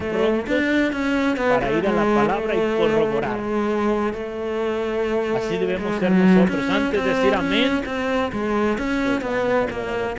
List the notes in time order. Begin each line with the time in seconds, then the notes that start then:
0.00 A3
0.47 D4
0.92 C#4
1.37 B3
1.63 A3
1.83 G#3
2.30 A3
3.24 G#3
4.13 A3
5.79 G#3
6.01 F#3
6.47 C#4
6.94 C4
7.37 C#4
7.85 C4
8.32 G#3
8.78 C#4
9.21 B3
9.70 A#3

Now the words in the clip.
prontos para ir a la palabra y corroborar. Así debemos ser nosotros. Antes de decir amén, pues vamos a ver, a ver,